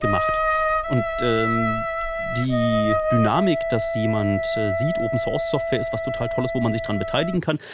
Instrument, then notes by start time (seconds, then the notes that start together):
flute
0.00 D#5
0.83 E5
2.48 D#5
3.29 E5